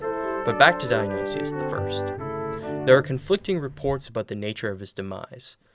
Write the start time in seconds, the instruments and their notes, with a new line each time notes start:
0.00 tuba A3, horn E4, trumpet A4, flute C5
0.23 tuba G3
0.43 tuba F#3, horn D4, flute D5
0.64 flute C5
0.85 tuba G3, flute B4
1.08 trumpet G4
1.32 tuba D3, flute A4
1.51 horn C4, trumpet F#4
1.74 tuba G2, horn B3, trumpet D4, flute G4
2.17 tuba C#3, horn A3, trumpet E4, flute A4
2.61 tuba D3, trumpet D4, flute F#4